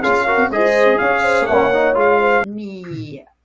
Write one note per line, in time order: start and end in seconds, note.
0.00 0.50 C#4
0.00 0.27 F4
0.00 0.24 G#4
0.00 0.50 F5
0.25 0.51 F#4
0.25 0.49 A#4
0.50 0.98 G#3
0.50 1.49 G#4
0.50 0.99 C5
0.50 0.98 D#5
0.98 1.48 C#4
0.98 1.23 C#5
0.98 1.46 F5
1.23 1.47 C5
1.46 1.95 A#3
1.46 1.73 C#4
1.46 2.19 C#5
1.46 1.94 F#5
1.73 1.94 D#4
1.94 2.43 G#3
1.94 2.43 F4
1.94 2.44 F5
2.19 2.44 C5